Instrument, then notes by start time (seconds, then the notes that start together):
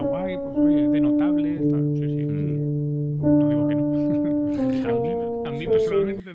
tuba
0.00 C#4
0.54 D4
1.56 D3
3.23 D4
4.57 C4
4.84 A#3
5.66 A3
5.90 G3